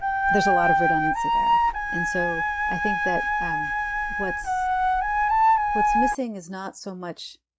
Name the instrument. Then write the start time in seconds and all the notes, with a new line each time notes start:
flute
0.00 G5
1.14 A#5
1.73 G#5
4.44 F#5
5.01 G#5
5.29 A5
5.57 G#5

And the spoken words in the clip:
there's a lot of redundancy there. And so I think that, um, what's, what's missing is not so much